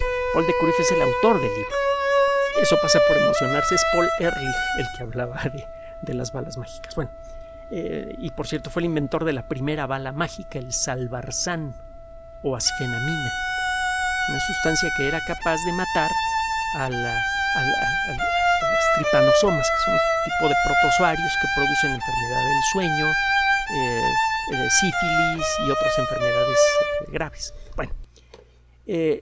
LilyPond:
\new Staff \with { instrumentName = "violin" } { \time 4/4 \tempo 4 = 71 b'2 cis''4 d''4 | e''4 fis''4 e''2~ | e''1~ | e''2. fis''4~ |
fis''2~ fis''16 a''4.~ a''16 | g''4. f''8 e''8 d''8 e''4 | f''4 g''4 a''4 g''4 | a''4 g''8 f''8 dis''4 d''4 | }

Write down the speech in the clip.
Paul de Cruyff es el autor del libro. Eso pasa por emocionarse. Es Paul Ehrlich el que hablaba de, las balas mágicas. Bueno, eh, y por cierto, fue el inventor de la primera bala mágica, el Salvarsan o asfenamina, una sustancia que era capaz de matar a, los tripanosomas, que son un tipo de protozoarios que producen la enfermedad del sueño, eh, eh, sífilis y otras enfermedades eh, graves. Bueno,